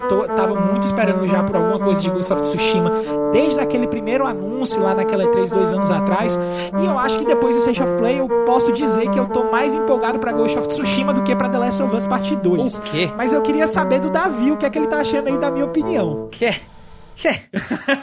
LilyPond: \new Staff \with { instrumentName = "bassoon" } { \time 4/4 \tempo 4 = 118 b8 a8 g4 fis8 g8 a8 g8 | fis8 d8 a4 d2~ | d4~ d16 a4 ais8 a8 g8.~ | g16 f4 g8 a8 ais4 f8.~ |
f16 ais4 a8 g8 a4.~ a16~ | a16 d4 g2~ g8.~ | g4 gis4 a4 fis4 | gis4 a4 e4 a,4 | }